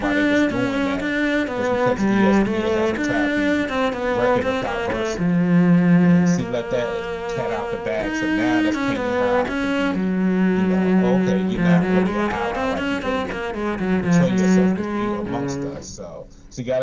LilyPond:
\new Staff \with { instrumentName = "cello" } { \time 4/4 \tempo 4 = 122 d'4 cis'4 d'4 b4 | g4 a4 d'4. c'8 | b4 c'8 ais8 a8 f4.~ | f4 ais2.~ |
ais16 dis'4. cis'8 b4 cis'8.~ | cis'16 fis2.~ fis16 f8 | fis8 gis8 ais8 c'8 cis'8 c'8 ais8 gis8 | fis8 f8 fis4 gis4 cis4 | }